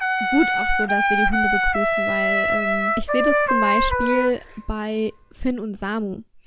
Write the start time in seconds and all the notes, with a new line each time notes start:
0.00 F#5
0.88 G5
1.31 F#5
1.74 E5
3.08 D5
3.47 C5
3.90 B4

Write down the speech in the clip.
gut auch so, dass wir die Hunde begrüßen, weil ähm, ich sehe das zum Beispiel bei Finn und Samu.